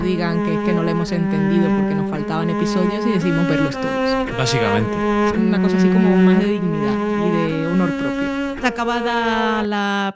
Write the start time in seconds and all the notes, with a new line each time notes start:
0.00 G#3
1.07 G3
2.17 G#3
3.20 C#4
3.73 C4
4.29 A#3
4.80 G#3
5.36 F#3
6.43 G#3
7.50 C#4
8.59 A#3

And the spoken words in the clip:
digan que es que no lo hemos entendido porque nos faltaban episodios y decidimos verlos todos. Básicamente. Es una cosa así como más de dignidad y de honor propio. Acabada la